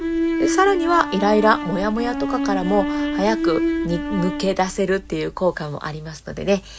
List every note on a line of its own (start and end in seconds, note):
0.00 0.64 E4
0.64 1.94 D4
1.96 2.61 C#4
2.61 3.25 D4
3.25 3.88 E4
3.88 4.53 D4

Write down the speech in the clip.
でさらにはイライラモヤモヤとかからも早くに抜け出せるっていう効果もありますのでね、